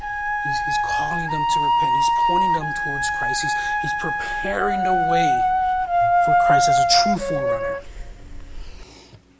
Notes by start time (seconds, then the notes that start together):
0.00 G#5
1.27 A#5
2.60 G#5
4.56 F#5
5.86 F5
7.18 C#5